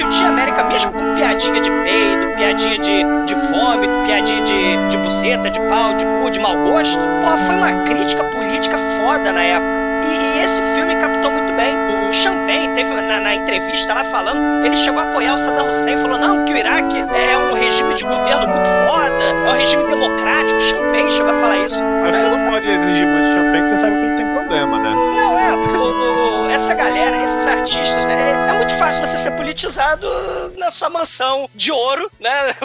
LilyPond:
<<
  \new Staff \with { instrumentName = "flute" } { \time 4/4 \tempo 4 = 65 a'4 e''2 fis''4~ | fis''4 e''2 fis''4~ | fis''4 e''2.~ | e''2.~ e''8 fis''8~ |
fis''2.~ fis''8 e''8 | d''8 cis''8 d''8 cis''4 d''4 e''8~ | e''8 fis''2 a''4. | b''16 a''16 fis''4. e''2 | }
  \new Staff \with { instrumentName = "oboe" } { \time 4/4 e'4 a'2. | b'2 a'2~ | a'1~ | a'1~ |
a'2~ a'8 d''8 cis''8 b'8 | a'8 gis'4 a'4. gis'8 a'8~ | a'2. b'8 cis''8~ | cis''4 b'8 a'8 gis'2 | }
  \new Staff \with { instrumentName = "clarinet" } { \time 4/4 cis'8 b8 cis'8 d'8 e'8 cis'8 d'4~ | d'2 cis'4 d'4~ | d'4 cis'2.~ | cis'2.~ cis'8 d'8~ |
d'2 e'8 fis'4 b8~ | b8 e'2 d'4 cis'8~ | cis'8 d'2 e'4.~ | e'4 dis'4 b2 | }
  \new Staff \with { instrumentName = "bassoon" } { \time 4/4 a8 gis8 a8 b8 cis'8 a8 d'8 cis'8 | b8 a8 g4 a4 d8 e8 | fis8 d8 a2.~ | a2.~ a8 d'8~ |
d'8 d4 d'8 cis'8 b8 a8 gis8 | fis8 e4 a4 b4 a8~ | a8 d'2 cis'8 b8 a8 | gis8 a8 b4 e2 | }
>>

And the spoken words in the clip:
E o Tia América, mesmo com piadinha de peido, piadinha de, de vômito, piadinha de, de buceta, de pau, de cu, de mau gosto, porra, foi uma crítica política foda na época. E, e esse filme captou muito bem. O, o Champagne teve na, na entrevista lá falando, ele chegou a apoiar o Saddam Hussein, falou: não, que o Iraque é, é um regime de governo muito foda, é um regime democrático. O Champagne chegou a falar isso. Mas Então, você não pode exigir muito champanhe, que você sabe que ele tem problema, né? Não, é. O, o- o- essa galera, esses artistas, né? É, é muito fácil você ser politizado na sua mansão de ouro, né?